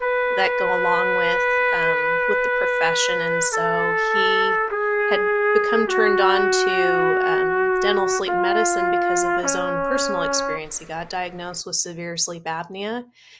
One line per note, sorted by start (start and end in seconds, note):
0.00 3.52 B4
3.52 4.70 A4
4.71 5.88 G#4
5.88 8.24 F#4
8.26 9.43 F4
9.43 10.61 C#4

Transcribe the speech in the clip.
that go along with um, with the profession, and so he had become turned on to um, dental sleep medicine because of his own personal experience. He got diagnosed with severe sleep apnea